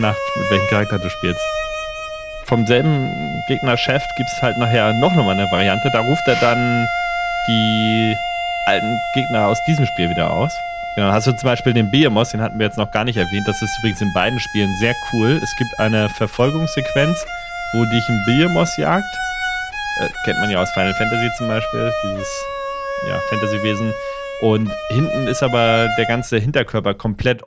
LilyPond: \new Staff \with { instrumentName = "violin" } { \time 4/4 \tempo 4 = 73 cis''4 dis''2 f''4~ | f''1~ | f''1~ | f''1 |
g''4 gis''2. | dis''4 f''2 fis''4 | gis''8 fis''8 f''4 dis''4 cis''4~ | cis''2 dis''4 f''4 | }